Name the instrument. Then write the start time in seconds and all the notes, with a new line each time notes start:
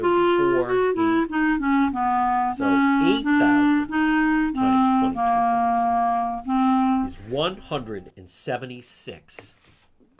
clarinet
0.00 F4
0.65 F#4
0.93 E4
1.28 D#4
1.58 C#4
1.91 B3
2.56 C#4
3.21 D4
3.88 D#4
4.52 C4
5.13 A#3
6.45 C4